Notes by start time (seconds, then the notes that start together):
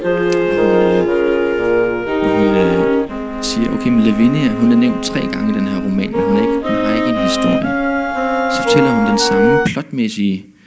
0.00 F3 F4 G#4 C5
0.55 D#3
1.05 C#3 A#4
1.56 A#2
2.04 D#3 D#4 G4
2.55 C#4
3.05 G#3 C4 G#4
6.11 A#3 C#4
6.61 C4 D#4 D#5
7.13 G#3 C4
7.61 C#4 F5
8.14 C4
8.64 A#3 A#4
9.18 F#5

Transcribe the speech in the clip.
hvor hun, øh, hvor hun øh, siger, okay, men Lavinia, hun er nævnt tre gange i den her roman, men hun, er ikke, hun har ikke en historie. Så fortæller hun den samme plotmæssige